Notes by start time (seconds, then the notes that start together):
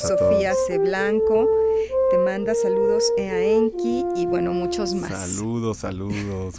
0.00 D5
0.47 C5
0.70 G4
0.96 A4
1.89 C5
2.33 A#4
3.28 A4
3.72 F4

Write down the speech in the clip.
Sofía C. Blanco te manda saludos a Enki y bueno, muchos más. Saludos, saludos,